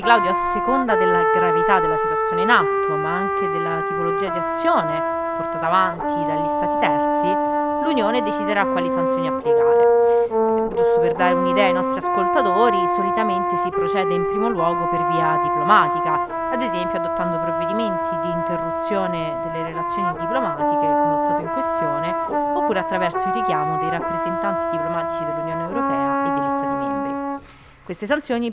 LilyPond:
\new Staff \with { instrumentName = "trombone" } { \time 4/4 \tempo 4 = 70 f'4 a'2 g'4~ | g'4 e'2 d'4~ | d'2 c'4 ais4 | a8 ais8 c'4 f'2 |
g'4 f'2 e'4~ | e'2. f'8 e'8 | d'4 e'4 d'8 e'8 fis'4 | e'2 cis'2 | }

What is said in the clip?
Claudio, a seconda della gravità della situazione in atto, ma anche della tipologia di azione portata avanti dagli Stati terzi, l'Unione deciderà quali sanzioni applicare. Eh, giusto per dare un'idea ai nostri ascoltatori, solitamente si procede in primo luogo per via diplomatica, ad esempio adottando provvedimenti di interruzione delle relazioni diplomatiche con lo Stato in questione, oppure attraverso il richiamo dei rappresentanti diplomatici dell'Unione Europea e degli Stati membri. Queste sanzioni